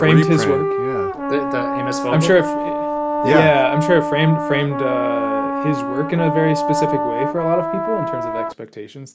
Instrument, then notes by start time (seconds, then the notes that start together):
trombone
0.00 G4
1.16 C#4
2.36 D4
4.67 C#4
6.17 D4
7.34 E4